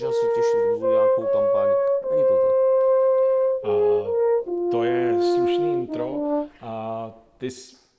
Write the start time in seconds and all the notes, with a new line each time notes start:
0.00 A#4
0.81 C5
1.21 C#5
2.02 C5
3.63 G#4
4.04 A#4
4.46 F4
5.88 D#4
6.10 D4